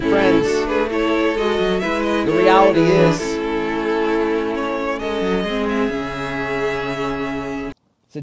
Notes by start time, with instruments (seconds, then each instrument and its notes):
0.00 cello A2, viola C#4, violin E4 A4
0.42 cello A3, viola D4, violin F#4
0.66 violin G#4 B4
0.90 viola E4, violin A4 C#5
1.35 cello G#3, viola F#4, violin D#5
1.59 cello F#3
1.79 cello G#3, viola E4, violin B4 E5
2.02 violin D#5
2.27 cello A3, violin A4 C#5
2.72 cello E3, violin G#4 B4
2.95 viola D4
3.18 cello A3, viola C#4, violin E4 A4
4.54 violin C#5
4.99 cello G#3, violin A4 D#5
5.21 cello F#3
5.43 cello G#3, viola C4, violin G#4
5.69 violin E5
5.89 cello C#3, viola C#4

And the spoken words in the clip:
friends, the reality is that